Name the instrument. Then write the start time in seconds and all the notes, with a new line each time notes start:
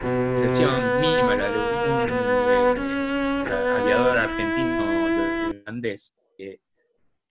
cello
0.02 B2
0.71 B3
1.39 A#3
2.08 B3
2.76 C#4
3.48 B3
4.16 E4